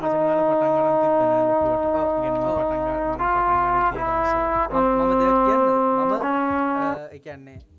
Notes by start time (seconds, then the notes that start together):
0.00 D#4
3.18 F4
3.94 E4
4.70 C4
6.22 C#4